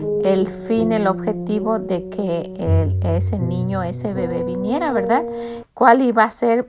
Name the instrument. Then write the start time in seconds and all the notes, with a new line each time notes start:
tuba
0.00 G#3
0.39 F#3
0.77 F3
1.51 F#3
2.65 F#2
3.39 B2
4.15 B3
4.89 A#3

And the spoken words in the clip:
el fin, el objetivo de que ese niño, ese bebé viniera, ¿verdad? ¿Cuál iba a ser?